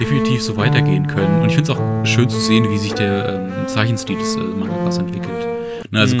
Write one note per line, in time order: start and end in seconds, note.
0.01 0.60 A3
0.60 1.18 D3
1.18 1.76 E3
1.76 2.32 A2
2.32 2.91 A3
2.94 3.48 B3
3.48 4.07 C4
4.08 4.66 A3
4.67 5.25 F3
5.25 5.83 A#3